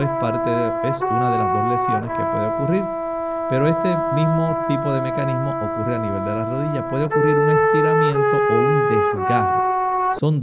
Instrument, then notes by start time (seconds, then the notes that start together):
trombone
0.00 E4
1.00 F#4
2.02 E4
7.10 A4
8.13 G#4
9.16 F#4